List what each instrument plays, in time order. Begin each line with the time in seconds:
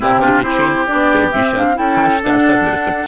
0.00 bassoon C3, clarinet C4, oboe E4, flute G4
0.20 clarinet D4, oboe F4
0.42 bassoon C4, clarinet E4, oboe G4, flute C5
0.86 bassoon B3, clarinet D4, flute D5
1.31 clarinet C4, bassoon C4, flute E5
1.54 clarinet D4, flute F5
1.74 bassoon C#4, clarinet E4, oboe A4, flute G5
2.21 bassoon D4, clarinet D4, flute F#5